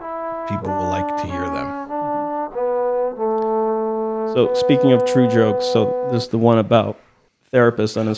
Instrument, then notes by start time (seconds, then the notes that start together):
trombone
0.00 E4
0.65 D4
1.27 C#4
1.87 D4
2.53 B3
3.15 A3
4.40 B3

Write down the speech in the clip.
people will like to hear them. Mm-hmm. So, speaking of true jokes, so this is the one about therapist and his.